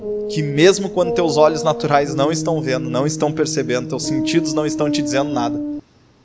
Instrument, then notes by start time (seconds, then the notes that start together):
tuba
0.00 G#3
1.01 A#3
2.01 D#3
4.03 D#4
4.77 D4